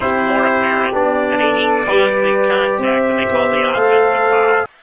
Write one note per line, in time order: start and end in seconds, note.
0.00 0.92 C4
0.00 0.92 E4
0.00 1.39 G4
0.00 0.93 C5
0.92 1.86 B3
0.92 1.86 D4
0.92 2.82 D5
1.39 1.86 A4
1.87 2.78 G3
1.87 3.74 G4
1.87 2.79 B4
2.78 3.25 C4
2.78 4.66 C5
2.78 3.72 E5
3.30 3.75 B3
3.72 4.66 A3
3.72 4.66 A4
3.72 4.66 F5